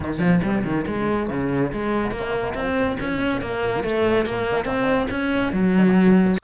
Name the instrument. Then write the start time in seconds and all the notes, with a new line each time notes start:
cello
0.00 D#3
0.18 F3
0.43 G3
0.63 D#3
0.87 G#3
1.29 C#3
1.73 G#3
2.11 A#3
2.54 C4
3.00 C#4
3.41 A#3
3.83 A3
4.25 A#3
4.64 C4
5.10 C#4
5.52 F#3